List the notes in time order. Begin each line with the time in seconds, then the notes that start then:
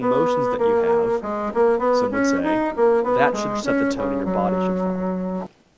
0.01 B3
0.58 A#3
1.22 G#3
1.54 A#3
1.79 B3
2.11 C#4
2.43 D#4
2.76 A#3
3.03 B3
3.32 G#3
3.63 C#4
3.96 C#3
4.24 F#3